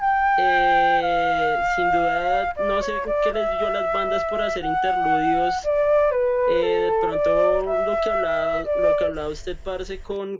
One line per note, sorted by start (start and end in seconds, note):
0.00 1.01 G5
1.01 2.54 F5
2.56 2.80 D5
2.80 3.06 C#5
3.06 3.32 D5
3.32 4.59 E5
4.59 5.61 F#5
5.63 6.11 D5
6.11 6.61 B4
6.61 7.11 A4
7.11 7.62 D5
7.65 8.64 E5
8.64 9.15 D5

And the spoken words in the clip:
Eh, sin duda, no sé qué les dio las bandas por hacer interludios. Eh, de pronto lo que hablaba, lo que hablaba usted, parce, con,